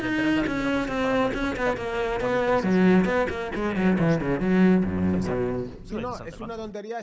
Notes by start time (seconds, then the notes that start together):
0.00 D#4
0.46 C#4
0.87 C4
1.34 C#4
1.56 B3
1.76 A#3
2.20 B3
2.63 F#3
3.05 B3
3.29 A#3
3.55 G#3
3.75 F#3
3.99 E3
4.20 C#3
4.40 F#3
4.85 F#2
5.23 B2